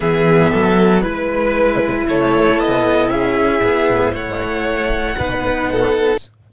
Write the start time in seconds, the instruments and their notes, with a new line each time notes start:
0.00 cello E3, viola B3, violin G#4 E5
0.50 cello F#3, violin A4
1.01 cello G#3, viola E4, violin B4
2.08 cello A3, violin A4 C#5
2.59 cello B3, violin D#5
3.09 cello C#4, violin G#4 E5
3.63 cello B3
4.12 cello A3, violin C#5 F#5
5.17 cello B3, viola D#4, violin B4
5.72 violin A4